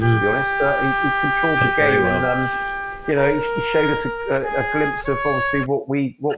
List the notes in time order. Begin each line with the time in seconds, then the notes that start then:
0.00 G4
3.15 A#4
4.42 G#4
5.04 C#5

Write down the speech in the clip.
To be honest, uh, he, he, controlled the game, well. and um, you know, he, he showed us a, a, a, glimpse of obviously what we what